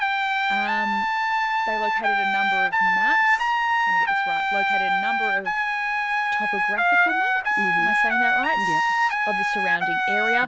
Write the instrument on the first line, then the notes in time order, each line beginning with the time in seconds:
trumpet
0.00 G5
0.67 A5
2.03 G5
2.72 A5
3.39 A#5
4.06 G5
5.45 G#5
6.77 F5
7.08 F#5
7.44 G#5
8.10 F#5
8.44 A#5
9.10 G#5
9.80 F#5